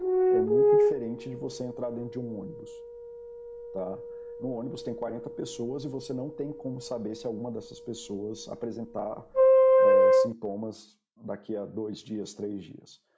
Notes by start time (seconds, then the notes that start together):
0.00 F#4
0.46 G#4
0.93 A#4
9.35 C5